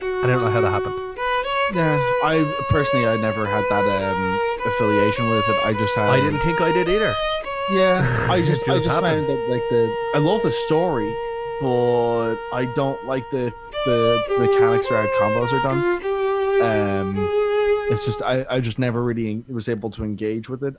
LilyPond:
\new Staff \with { instrumentName = "violin" } { \time 4/4 \tempo 4 = 105 fis'2 b'8 cis''8 b'4 | cis''2 b'4 ais'4 | b'4 cis''4 b'4 ais'4 | dis''4 cis''4 ais'2~ |
ais'1~ | ais'1 | d''4 g'4 c''4 ais'8 f'8 | g'2 gis'2 | }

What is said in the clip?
I don't know how that happened. Yeah, I personally I never had that um, affiliation with it. I just had. I didn't think I did either. Yeah, I It just I just just happened. find that like the I love the story, but I don't like the the mechanics how combos are done. Um, it's just I I just never really was able to engage with it.